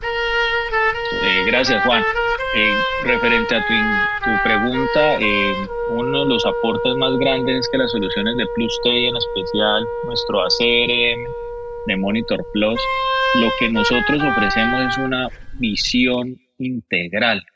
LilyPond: \new Staff \with { instrumentName = "oboe" } { \time 4/4 \tempo 4 = 127 ais'4. a'8 ais'4. g'8 | a'8 ais'8 c''4. ais'4 gis'8~ | gis'4 g'4 ais'4 c''4 | ais'1~ |
ais'1~ | ais'1~ | ais'2. c''4~ | c''4 ais'8 gis'8 g'2 | }